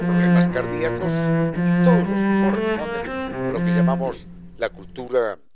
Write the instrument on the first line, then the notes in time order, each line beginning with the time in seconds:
cello
0.00 F3
0.50 A#2
1.01 E3
1.56 F3
2.05 G3
2.55 A3
2.79 A#3
3.06 C4
3.31 C3
3.54 F3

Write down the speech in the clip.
problemas cardíacos y todos los que corresponden a lo que llamamos la cultura